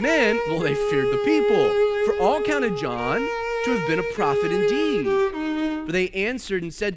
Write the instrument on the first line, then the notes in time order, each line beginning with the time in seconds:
violin
0.00 A#4
0.59 G#4
2.96 A#4
4.16 G#4
5.04 G4
5.33 D#4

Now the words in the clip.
men, well, they feared the people. For all counted John to have been a prophet indeed. For they answered and said